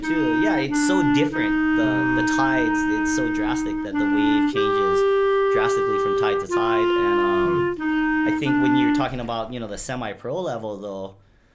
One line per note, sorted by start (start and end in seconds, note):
0.00 0.65 D#4
0.68 1.30 D4
1.30 3.88 D#4
3.90 4.53 D4
4.53 6.46 G4
6.49 7.76 F4
7.76 8.41 D#4
8.41 9.06 D4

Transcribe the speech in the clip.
too, yeah, it's so different. The mm. the tides, it's so drastic that the wave changes drastically from tide to tide. And um, hmm. I think when you're talking about, you know, the semi pro level though,